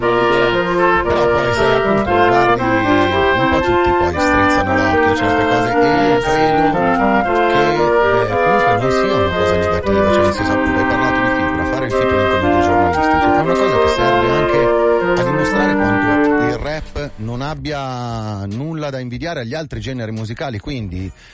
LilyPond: <<
  \new Staff \with { instrumentName = "flute" } { \time 4/4 \tempo 4 = 116 d''4 c''4 d''4 e''4 | f''4 g''2 a''4 | g''2 f''2 | g''4 f''2 d''4 |
f''4 dis''8 d''8 dis''4 d''4 | c''2. dis''4 | f''4 g''4 dis''4 f''8 dis''8 | d''4 c''4 ais'4 a'4 | }
  \new Staff \with { instrumentName = "oboe" } { \time 4/4 ais'4. a'8 ais'2 | c''8 d''8 c''2. | d''4 g'4 c''4 ais'4~ | ais'4 a'8 ais'8 c''4 ais'4 |
d''4 c''2 b'4 | g'2. c''4~ | c''8 ais'4. c''2~ | c''8 ais'4 a'4 g'4 fis'8 | }
  \new Staff \with { instrumentName = "clarinet" } { \time 4/4 f'2. g'4 | f'4 e'8 f'8 g'8 e'8 f'4 | d'4 dis'2 d'4 | dis'8 d'8 c'4 f'4. g'8 |
gis'4 g'4 gis'4 g'8 f'8 | dis'2. g'4 | f'4 dis'8 f'8 g'4 f'4~ | f'4. dis'8 d'2 | }
  \new Staff \with { instrumentName = "bassoon" } { \time 4/4 ais4 f4 ais4 a8 g8 | a8. ais16 c'8 d'8 e'8 c'8 f'4 | b4 c'8 ais8 a4 ais4 | dis4 f8 g8 a4 ais4 |
b4 c'4 f4 g4 | c2. c'4 | d'4 dis'8 d'8 c'8 ais8 a4 | ais4 f4 g4 d4 | }
>>